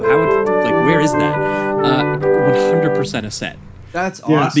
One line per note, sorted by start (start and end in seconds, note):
0.00 0.22 A3
0.00 0.44 E4
0.00 0.67 A4
0.00 0.45 C5
0.25 0.46 G3
0.44 0.67 F#3
0.44 2.19 D4
0.44 1.11 D5
0.67 0.88 E3
0.67 0.85 G4
0.85 1.10 F#3
0.85 1.07 A4
1.10 1.34 D3
1.10 1.31 F#4
1.10 1.31 C5
1.31 1.76 G3
1.31 1.98 G4
1.31 1.75 B4
1.76 2.20 D3
1.76 1.98 A4
1.98 2.19 F#4
1.98 2.20 B4
2.19 3.08 G3
2.19 3.07 B3
2.19 3.07 D4
2.19 3.08 G4